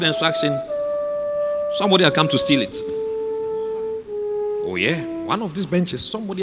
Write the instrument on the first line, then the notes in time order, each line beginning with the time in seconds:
horn
0.00 E5
0.67 D5
2.01 C#5
2.71 A4
4.05 G#4
4.73 E4